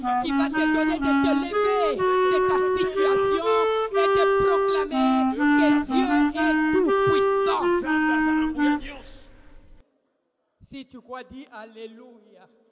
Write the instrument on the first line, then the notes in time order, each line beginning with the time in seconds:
clarinet
0.00 B3
0.25 C#4
0.49 D#4
0.96 C#4
1.50 G#4
1.95 F#4
2.92 G4
3.42 A4
3.91 G4
4.89 C4
5.35 D4
5.86 C4
6.06 D4
6.33 D#4
6.84 G4
7.58 F4
7.82 D#4
8.53 D4